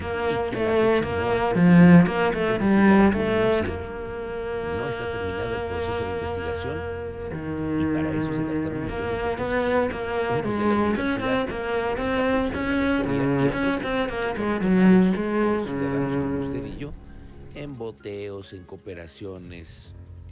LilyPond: \new Staff \with { instrumentName = "cello" } { \time 4/4 \tempo 4 = 115 ais4 a4 ais4 f4 | ais8 a8 g4 a4 ais4~ | ais1~ | ais2 dis2~ |
dis4 ais4 b4 ais4 | gis4 cis'8 c'8 ais4 c'4 | cis'4 cis4 cis'8 c'8 ais8 gis8 | fis4 gis4 cis2 | }